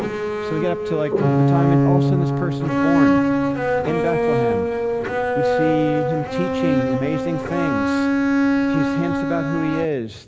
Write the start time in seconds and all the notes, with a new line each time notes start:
0.00 G#3
1.19 C#3
2.67 C#4
3.55 B3
3.86 A#3
5.07 B3
6.26 C4
7.47 C#4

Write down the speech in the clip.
So we get up to like the time, and all of a sudden this person's born in Bethlehem. We see him teaching amazing things. He hints about who he is.